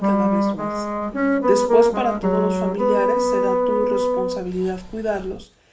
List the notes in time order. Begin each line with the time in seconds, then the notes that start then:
0.00 G3
0.57 G#3
1.13 C#4
1.41 B3
1.68 A#3
1.91 G#3
2.22 F#3
2.76 B3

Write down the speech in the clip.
cada vez más. Después para todos los familiares será tu responsabilidad cuidarlos